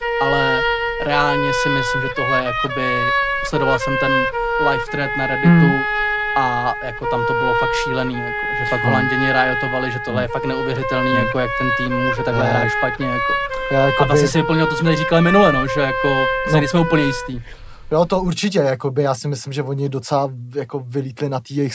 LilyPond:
\new Staff \with { instrumentName = "oboe" } { \time 4/4 \tempo 4 = 111 ais'2 b'2 | cis''8 dis''8 cis''4. ais'8 c''4 | ais'4 gis'2.~ | gis'4 ais'2 gis'4~ |
gis'2. ais'4 | c''4 cis''4 c''8 ais'8 gis'4 | cis''4 c''4. ais'4 c''8 | d''4 c''2 b'4 | }